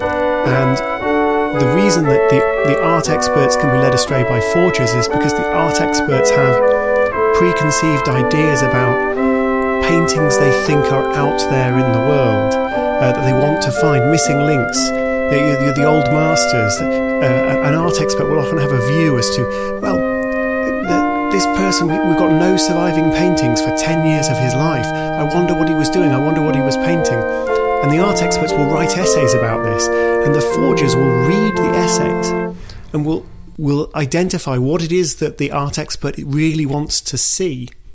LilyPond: <<
  \new Staff \with { instrumentName = "trumpet" } { \time 4/4 \tempo 4 = 59 fis''2 e''4 d''4 | e''4 fis''4 e''8 d''8 c''4 | d''4 e''4 d''8 g''4.~ | g''4. f''4 e''4 f''8~ |
f''8 e''4 d''2 dis''8~ | dis''8 f''4 g''2~ g''8~ | g''2. f''4~ | f''8 dis''8 d''4 c''2 | }
  \new Staff \with { instrumentName = "horn" } { \time 4/4 b'4 a'8 b'8 cis''4 b'4 | a'2 b'4 a'4~ | a'8 g'2. c''8~ | c''8 d''2 c''4 d''8~ |
d''8 c''4 b'2 c''8~ | c''8 ais'2.~ ais'8~ | ais'2 c''4. a'8 | ais'8 c''8 f'4 g'4 f'4 | }
  \new Staff \with { instrumentName = "trombone" } { \time 4/4 d'8 e'8 fis'8 gis'8 a'8 g'8 fis'4 | e'4 d'4 b4 e'4 | d'4 c'4 b8 c'8 d'8 e'8~ | e'8 d'4 g'2~ g'8~ |
g'1~ | g'8 f'4 dis'2~ dis'8~ | dis'2. f'8 dis'8 | d'8 c'8 ais2 a4 | }
  \new Staff \with { instrumentName = "tuba" } { \time 4/4 b8 cis'8 d'4 a4 b4 | cis'4 d'4 gis4 a4 | b4 c'4 g8 a8 b8 c'8~ | c'8 b8 g8 a8 b8 c'4 b8~ |
b8 c'4 g2 c'8~ | c'8 d'4 dis'2 dis8~ | dis4 dis'8 d'8 c'8 ais8 a8 f8 | g8 a8 ais4 e4 f4 | }
>>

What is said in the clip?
And the reason that the, the art experts can be led astray by forgers is because the art experts have preconceived ideas about paintings they think are out there in the world, uh, that they want to find, missing links. The, the, the old masters, uh, an art expert will often have a view as to, well, this person, we, have got no surviving paintings for 10 years of his life. I wonder what he was doing. I wonder what he was painting. And the art experts will write essays about this, and the forgers will read the essays and will will identify what it is that the art expert really wants to see,